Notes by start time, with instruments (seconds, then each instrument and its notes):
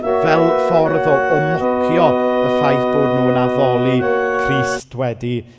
0.00 tuba A#3, saxophone F#4 C#5, clarinet E5
0.43 saxophone B4
0.81 saxophone C#5, clarinet F#5
1.58 tuba B3, saxophone B4, clarinet D#5
3.98 tuba A#3, saxophone C#5, clarinet F#5